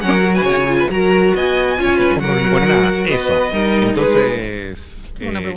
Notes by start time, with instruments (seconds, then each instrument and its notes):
0.00 cello F#3, viola C#4, violin A#4 F#5
0.21 viola F#4
0.34 violin B4 G#5
0.41 cello C#3, violin C#5
0.68 viola F4
0.79 violin B4
0.89 cello F#3, viola F#4, violin A#4 A#5
1.35 cello B3, violin D#5 G#5
1.77 cello C#4, viola F4, violin C#5
1.97 violin B4
2.19 cello F#3, viola F#4, violin A#4 F#5
3.09 cello B3, violin B4 D#5
3.51 cello G3, viola D#4, violin A#4
3.94 cello G#3, violin G#4 B4